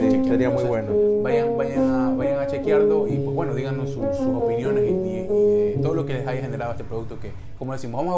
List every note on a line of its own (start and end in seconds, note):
0.00 0.44 C4
0.44 0.88 C#4
0.88 1.29 G#3
1.29 1.73 A#3
1.75 2.19 C4
2.20 2.64 C#4
2.64 3.08 G#3
3.09 3.97 C#3
4.00 4.18 C#4
4.18 4.39 C4
4.39 4.61 A#3
4.64 4.86 G#3
4.87 5.28 F#3
5.28 5.72 G#3
5.75 6.63 C#3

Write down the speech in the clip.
sí, a chequear. sería muy bueno. Vayan, vayan, a, vayan a chequearlo y pues bueno, díganos sus, sus opiniones y, y- y de todo lo que les haya generado este producto que, como decimos, vamos a